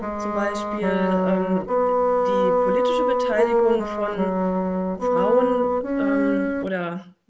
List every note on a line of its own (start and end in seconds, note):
0.00 0.80 G#3
0.80 1.64 F#3
1.67 3.33 B3
3.36 3.77 A#3
3.77 4.16 G#3
4.16 4.98 F#3
4.98 5.82 B3
5.82 6.65 C#4